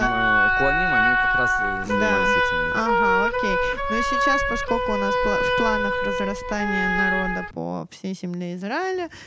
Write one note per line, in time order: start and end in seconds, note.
0.00 1.85 F#4
1.88 2.82 B4
2.85 3.32 A#4
3.32 3.76 B4
3.76 4.67 C#5
4.67 6.55 B4
6.57 7.51 G#4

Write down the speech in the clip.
Там э, Куаним, они как раз э, занимались Да. этим. Ага, окей. Ну и сейчас, поскольку у нас в планах разрастания народа по всей земле Израиля,